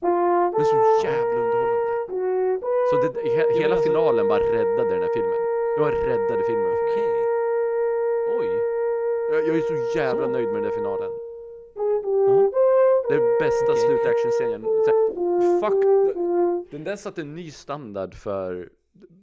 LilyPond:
\new Staff \with { instrumentName = "horn" } { \time 4/4 \tempo 4 = 115 f'4 a'4 ais'2 | fis'4 b'4 ais'2~ | ais'1~ | ais'1~ |
ais'1~ | ais'2~ ais'8 gis'8 g'4 | c''4 ais'2. | a'4 f'4 g'4 f'4 | }